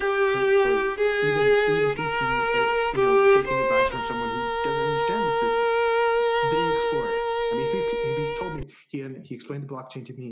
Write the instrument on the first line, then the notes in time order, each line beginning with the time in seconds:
violin
0.00 G4
0.97 G#4
1.95 A#4
2.95 G4
3.45 C5
3.91 A#4